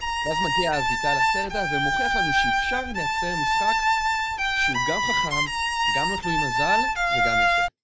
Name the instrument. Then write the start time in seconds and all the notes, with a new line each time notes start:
violin
0.00 A#5
0.73 A5
1.50 G5
2.94 A5
4.37 G5
4.74 B5
5.30 C6
5.46 A#5
6.22 A5
6.95 F5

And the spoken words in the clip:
ואז מגיע אביטל הסרדה ומוכיח לנו שאפשר לייצר משחק שהוא גם חכם, גם לא תלוי מזל וגם יפה.